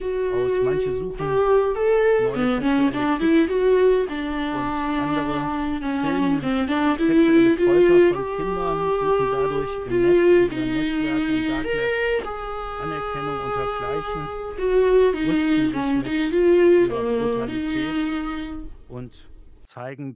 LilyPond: \new Staff \with { instrumentName = "viola" } { \time 4/4 \tempo 4 = 103 fis'2 g'4 a'4 | b8 cis'8 d'8 e'8 fis'4 d'4~ | d'2 cis'4 c'8 d'8 | e'4 f'4 g'2~ |
g'4 f'4 dis'2 | ais'4 gis'2.~ | gis'4 fis'4 dis'4 cis'8 dis'8 | f'4 ais4 dis'2 | }